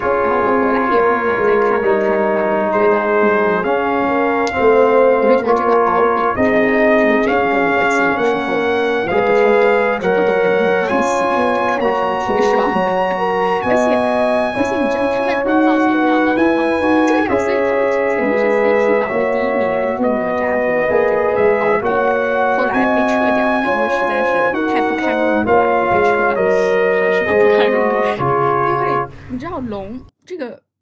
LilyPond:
<<
  \new Staff \with { instrumentName = "trumpet" } { \time 4/4 \tempo 4 = 66 cis''2. c''4 | f''2 cis''4 dis''4 | f''4 fis''4 f''4 fis''4 | gis''4 ais''2 gis''4~ |
gis''4 fis''4 gis''4 e''4~ | e''2 dis''4. e''8 | fis''4 gis''2 fis''4 | f''4 dis''2 cis''4 | }
  \new Staff \with { instrumentName = "horn" } { \time 4/4 gis'4 ais'2 gis'4~ | gis'8 ais'8 c''4 ais'4 gis'4~ | gis'4 ais'4 b'4 cis''4~ | cis''4. b'8 cis''8 ais'8 dis''4 |
cis''4. b'4. cis''4 | b'4 cis''4 b'2 | cis''4 dis''4 cis''8 c''8 ais'8 c''8 | cis''2 c''4 gis'4 | }
  \new Staff \with { instrumentName = "trombone" } { \time 4/4 f'2 dis'2 | cis'4 c'4 f'4 dis'4 | cis'2 gis'4 ais'4 | f'4 fis'2. |
e'4 fis'4 e'8 fis'8 gis'4~ | gis'4 fis'2 gis'4 | fis'2 f'4 fis'8 dis'8 | f'4 ais'4 gis'8 fis'8 f'4 | }
  \new Staff \with { instrumentName = "tuba" } { \time 4/4 cis'8 c'8 ais8 gis8 g4 gis4 | cis'4 a4 ais4 c'4 | cis'4 ais4 gis4 fis4 | cis'8 b8 ais8 gis8 fis4 b4 |
cis'4 dis'4 e'8 dis'8 cis'4 | gis4 ais4 b4 ais8 gis8 | ais4 c'4 cis'4 dis'4 | ais8 gis8 fis4 gis4 cis4 | }
>>